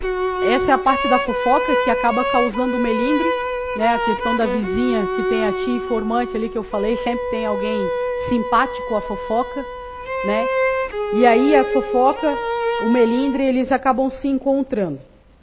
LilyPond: \new Staff \with { instrumentName = "violin" } { \time 4/4 \tempo 4 = 143 fis'2 cis''4 b'4~ | b'4 cis''4 b'2~ | b'4 ais'4 b'8 b8 fis'4~ | fis'1 |
b'1~ | b'1 | c''2 gis'2~ | gis'4 ais'2. | }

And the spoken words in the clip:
Essa é a parte da fofoca que acaba causando melindre, né? A questão da vizinha que tem a tia informante ali que eu falei, sempre tem alguém simpático à fofoca, né? E aí a fofoca, o melindre, eles acabam se encontrando.